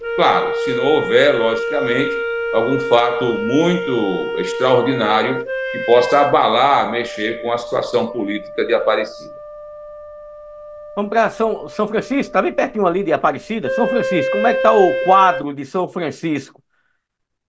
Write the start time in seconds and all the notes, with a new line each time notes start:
0.00 A#4
5.45 C5
6.34 D5
13.62 C5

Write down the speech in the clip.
Claro, se não houver, logicamente, algum fato muito extraordinário que possa abalar, mexer com a situação política de Aparecida. Vamos para São, São Francisco, está bem pertinho ali de Aparecida. São Francisco, como é que está o quadro de São Francisco?